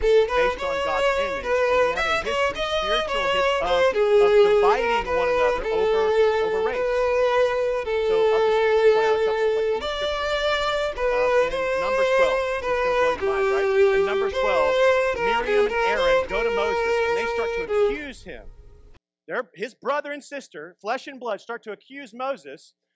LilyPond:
\new Staff \with { instrumentName = "violin" } { \time 4/4 \tempo 4 = 107 a'8 b'8 cis''4. b'4 e''8 | cis''8 dis''4 cis''4 c''8 gis'4~ | gis'8 ais'8 b'4 a'2 | b'2 a'2~ |
a'4. d''2 b'8~ | b'8 c''2 b'4 g'8~ | g'4. c''4. ais'8 gis'8 | ais'8 c''8 ais'2~ ais'8 gis'8 | }